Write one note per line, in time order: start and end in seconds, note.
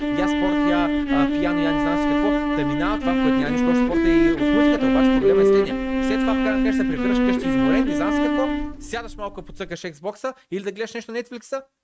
0.00 1.07 D4
1.07 1.28 C#4
1.28 3.01 D4
3.01 3.45 C4
3.47 3.91 B3
3.92 4.36 E4
4.38 4.78 D4
4.78 5.21 C4
5.21 5.65 G3
5.68 6.96 C4
6.96 7.40 B3
7.42 7.86 C4
7.86 8.73 D4